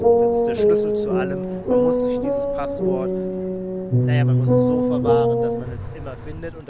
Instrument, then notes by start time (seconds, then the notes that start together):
tuba
0.00 A#3
0.56 G#3
1.08 F#3
1.68 B3
2.22 C#4
2.79 F#3
3.91 B2
4.47 B3
5.04 A#3